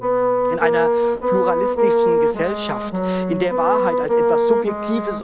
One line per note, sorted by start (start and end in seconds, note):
0.00 0.58 B3
0.59 1.17 A#3
1.20 1.75 B3
1.75 2.33 A#3
2.33 2.91 G#3
2.91 3.48 F#3
3.48 4.06 B3
4.08 4.64 A#3
4.64 5.21 G#3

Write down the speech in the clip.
In einer pluralistischen Gesellschaft, in der Wahrheit als etwas Subjektives